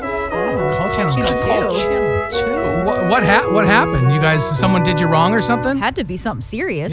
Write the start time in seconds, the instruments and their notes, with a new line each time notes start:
0.00 tuba C#4, trombone E4, horn G#4, trumpet E5
0.28 trombone G#4, horn B4, trumpet D#5
0.56 tuba F#3, trombone F#4, trumpet E5
0.84 horn A#4
1.14 tuba B3, horn B4, trumpet D#5
1.44 tuba A#3
1.69 tuba G#3, trombone G#4
1.77 trumpet E5
2.31 tuba A#3, trombone F#4, horn C#5, trumpet F#5
2.56 trumpet E5
2.86 tuba B3, trumpet D#5
3.15 trombone G#4, horn B4
3.28 trombone A4
3.40 trombone G#4, trumpet C#5
3.46 tuba E3
3.98 tuba F#3, trombone F#4, horn A#4
4.30 trombone E4
4.55 tuba B2, trombone D4, horn F#4, trumpet B4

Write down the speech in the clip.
Oh, Call Channel Channel Two. Call Channel 2. What what ha- what happened? You guys, someone did you wrong or something? Had to be something serious.